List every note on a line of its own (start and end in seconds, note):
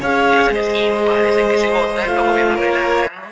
0.00 0.50 C#4
0.00 2.05 G#4
0.00 0.51 C#5
0.00 0.53 F5
0.50 2.03 G#3
0.50 2.53 C5
0.50 2.06 D#5
2.05 2.57 A3
2.05 3.07 F4
2.05 2.57 F5
2.53 3.07 A#3
2.53 3.04 A#4
2.53 3.07 C#5